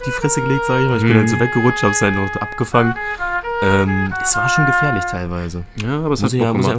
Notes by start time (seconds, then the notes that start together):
0.00 B4
0.20 A#4
1.10 G#4
2.72 F#4
2.95 G#4
3.18 F4
3.43 A#4
3.86 G#4
4.10 F#4
4.31 F4